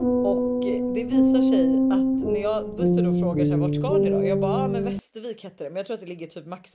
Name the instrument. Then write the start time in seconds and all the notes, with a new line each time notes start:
tuba
0.00 B3
1.10 C4
2.24 G#3
2.78 F3
3.32 D3
3.87 G3